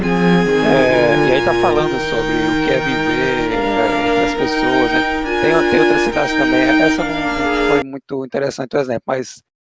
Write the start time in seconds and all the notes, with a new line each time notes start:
0.00 F3 C4 G#4 G#5
0.45 D#3
0.87 D3 F4 A#4
1.33 A#2
1.75 D#3 G5
1.99 D#4
3.49 A#3 D4 F5
4.37 D#4 G5
5.23 D4 F4 G#5
6.11 D#4 G5
6.98 A#3 D4 F5
7.41 G#4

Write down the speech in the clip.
É, e aí está falando sobre o que é viver é, entre as pessoas, né? Tem, tem outras cidades também. Essa não, não foi muito interessante o exemplo, mas